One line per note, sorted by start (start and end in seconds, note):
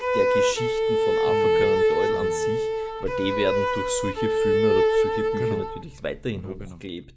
0.00 0.55 B4
0.55 3.05 A4
3.07 4.14 B4
4.14 5.81 A4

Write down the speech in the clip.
der Geschichten von Arthur mm. Conan Doyle an mhm. sich, weil die werden durch solche Filme oder solche Bücher genau. natürlich weiterhin ja, hochgelebt.